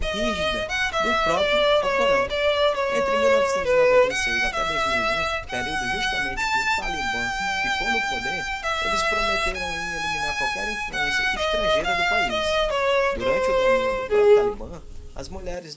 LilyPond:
\new Staff \with { instrumentName = "violin" } { \time 4/4 \tempo 4 = 132 dis''4. fis''8 e''4 d''4 | cis''4 d''4 cis''2 | b'4 fis''4 e''2 | fis''2 a''4 g''4~ |
g''2. e''4~ | e''4 gis''2. | fis''4 dis''4 f''4 dis''4 | cis''4 c''2 gis'4 | }